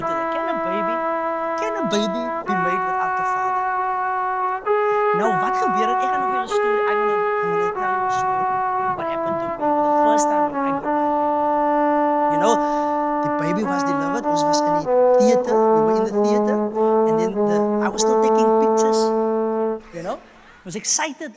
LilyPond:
\new Staff \with { instrumentName = "trombone" } { \time 4/4 \tempo 4 = 97 e'1 | fis'2.~ fis'8 gis'8~ | gis'8 fis'2 gis'4.~ | gis'8 fis'2 e'4 d'8~ |
d'4 cis'8 d'2~ d'8~ | d'2 cis'4 d'4 | b4 a4 gis4 a4 | gis4 a2. | }